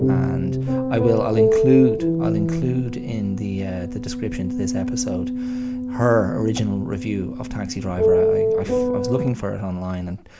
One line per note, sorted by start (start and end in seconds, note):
0.00 0.67 C3
0.67 0.97 C4
0.97 1.31 B3
1.34 1.98 A3
1.98 2.65 E3
2.65 7.98 B3
7.98 8.64 A3
8.68 9.34 B3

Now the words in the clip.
And I will I'll include I'll include in the uh, the description to this episode her original review of Taxi Driver. I, I, I was looking for it online and